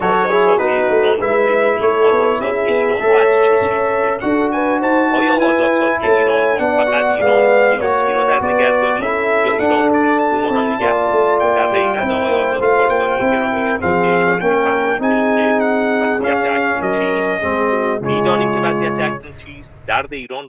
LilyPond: <<
  \new Staff \with { instrumentName = "trumpet" } { \time 4/4 \tempo 4 = 100 cis''4 b'4 e''4 cis''4 | e''2. fis''8 gis''8 | a''4 gis''4 a''8 gis''8 fis''4 | f''4 cis''4 d''4 e''4 |
fis''8 d''8 a''2 g''4~ | g''4 f''8 g''4. f''4 | g''4 gis''4 fis''4 f''4 | dis''2 cis''2 | }
  \new Staff \with { instrumentName = "horn" } { \time 4/4 a'8 gis'8 fis'4 b'4 a'4 | gis'4 cis''2 a'8 b'8 | c''8 b'4. cis''4 d''4~ | d''4 cis''4 b'4 a'4~ |
a'2 d''2 | c''2~ c''8 ais'8 gis'4 | ais'4 gis'2. | ais'4 gis'8 fis'8 f'2 | }
  \new Staff \with { instrumentName = "trombone" } { \time 4/4 fis'8 e'8 dis'4 e'2~ | e'4 a'2 fis'4~ | fis'4 e'2 d'8 fis'8 | b4 fis'2 e'4 |
d'4. e'8 f'2 | e'4 f'4 e'4 c'4 | cis'4 dis'2 cis'4~ | cis'4 c'4 gis2 | }
  \new Staff \with { instrumentName = "tuba" } { \time 4/4 fis4 b8 a8 gis4 a8 b8 | cis'8 b8 a4 cis'4 d'4 | dis'4 e'4 a4 b4 | gis4 ais4 b4 cis'4 |
d'4. c'8 ais8 a8 ais8 g8 | c'8 ais8 a8 ais8 c'4 f4 | ais4 c'2 cis'4 | fis4 gis4 cis2 | }
>>